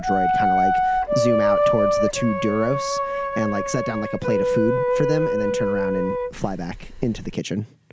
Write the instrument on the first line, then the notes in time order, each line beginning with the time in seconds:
flute
0.00 F#5
1.06 D5
2.13 C#5
4.22 B4